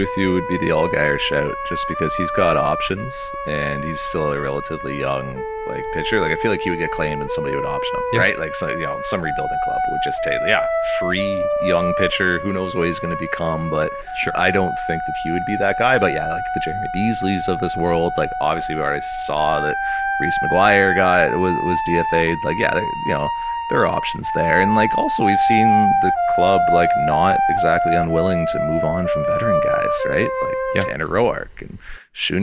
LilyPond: \new Staff \with { instrumentName = "flute" } { \time 4/4 \tempo 4 = 62 b'4. cis''8 d''4 cis''4~ | cis''4. a'2 b'8~ | b'8 cis''4 fis''4 e''4 d''8~ | d''8 cis''2 fis''4.~ |
fis''1 | g''2 a''4 ais''4~ | ais''4 a''4 g''4 f''4 | g''8 f''8 e''4 d''4 c''4 | }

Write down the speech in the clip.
with you would be the Allgeyer shout, just because he's got options and he's still a relatively young like pitcher. Like I feel like he would get claimed and somebody would option him, Yeah. right? Like so, you know, some rebuilding club would just take, yeah, free young pitcher. Who knows what he's going to become? But Sure. I don't think that he would be that guy. But yeah, like the Jeremy Beasleys of this world. Like obviously we already saw that Reese McGuire got was was DFA'd. Like yeah, they- you know. There are options there, and like also we've seen the club like not exactly unwilling to move on from veteran guys, right? Like Yeah. Tanner Roark and Shun